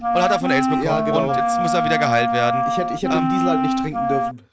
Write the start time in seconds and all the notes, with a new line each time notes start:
0.00 A#3
0.40 C4
0.87 A3
1.26 A#3
3.02 C4
3.91 A#3